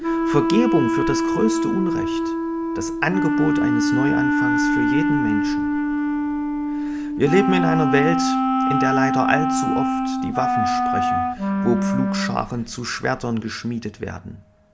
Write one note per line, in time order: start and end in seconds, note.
0.00 3.09 E4
3.09 7.23 D4
7.23 10.32 C4
10.32 11.35 B3
11.36 12.39 G3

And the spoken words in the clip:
Vergebung für das größte Unrecht, das Angebot eines Neuanfangs für jeden Menschen. Wir leben in einer Welt, in der leider allzu oft die Waffen sprechen, wo Pflugscharen zu Schwertern geschmiedet werden.